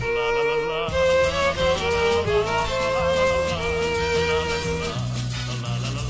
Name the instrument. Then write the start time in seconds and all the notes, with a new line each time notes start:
violin
0.00 A#4
0.91 C5
1.31 C#5
1.55 C5
1.79 A#4
2.25 G#4
2.45 A#4
2.68 C5
3.57 A#4